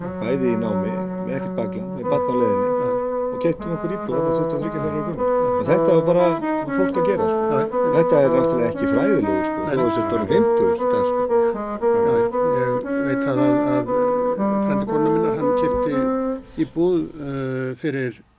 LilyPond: \new Staff \with { instrumentName = "bassoon" } { \time 4/4 \tempo 4 = 117 fis1 | b2. gis4 | e4 gis4 b4 e4 | e'8 dis'8 cis'8 b8 a4 b4 |
e4 cis'4 dis'4 e'4 | ais4 b4 ais8 gis8 ais4 | b4 cis'4 d'4 b4 | g4 a4 b4 c'4 | }